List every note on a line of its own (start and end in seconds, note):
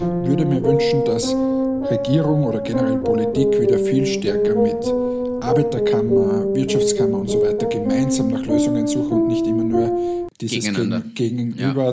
0.00 0.60 F3
0.62 1.21 A#3
1.21 1.81 C4
1.81 2.72 C#4
2.72 3.03 C4
3.03 3.34 A#3
3.34 3.63 G#3
3.63 4.23 G3
4.26 4.55 G#3
4.55 4.83 A#3
4.83 5.44 B3
5.47 5.75 A#3
5.75 6.05 G#3
6.09 6.67 G3
6.67 6.95 G#3
6.95 7.25 G3
7.28 7.58 G#3
7.58 7.85 A#3
7.85 8.45 C4
8.48 9.08 D4
9.10 9.71 E4
9.72 10.29 F4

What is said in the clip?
würde mir wünschen, dass Regierung oder generell Politik wieder viel stärker mit Arbeiterkammer, Wirtschaftskammer und so weiter gemeinsam nach Lösungen suchen und nicht immer nur dieses gegen, Gegenüber, ja.